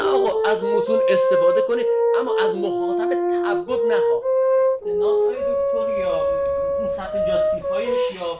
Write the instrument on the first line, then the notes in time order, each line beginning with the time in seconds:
horn
0.00 G4
0.31 A4
0.59 A#4
0.86 C5
1.71 A#4
2.26 A4
2.54 F4
3.66 A#4
4.21 C5
4.81 G#4
5.34 C#5
7.04 D#5
7.61 C#5
7.84 B4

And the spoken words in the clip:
آقا از متون استفاده کنید اما از مخاطب تعبد نخواه استناد آی دکتر یا اون سطح جاستیفایش یا